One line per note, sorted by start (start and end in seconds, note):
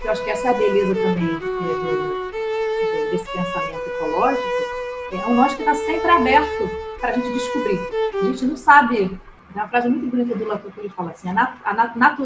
0.00 0.93 B4
0.93 1.16 A4
1.19 1.41 E4
1.41 2.32 F#4
2.32 3.25 A4
3.25 3.72 C#5
3.72 5.11 B4
5.11 5.58 C#5
5.58 6.97 A4
6.99 7.90 B4
7.90 8.12 A4
8.12 8.35 G4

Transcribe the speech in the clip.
eu acho que essa é a beleza também é, do, de, desse pensamento ecológico, é um nós que está sempre aberto para a gente descobrir. A gente não sabe, é uma frase muito bonita do Latour que ele fala assim, a nat, a nat,